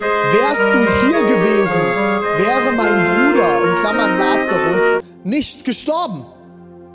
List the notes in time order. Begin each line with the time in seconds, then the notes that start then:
0.00 G#3 G#4 C5 D#5
0.53 G3 A#4
0.85 C5
1.11 D#3 G#4 C#5
1.39 G4
1.64 F3 G#4 F5
1.94 G3
2.21 G#3 C5 D#5
2.77 A3 F4 F5
3.30 A#3 C#5
3.62 A#4
3.87 C4 D#4 D#5
4.17 G4
4.45 F#4 A4
4.71 A#3 A#4